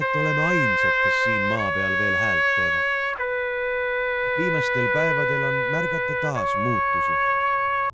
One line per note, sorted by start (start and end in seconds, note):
0.00 1.57 C5
1.57 3.15 C#5
3.18 6.34 B4
6.34 7.90 C#5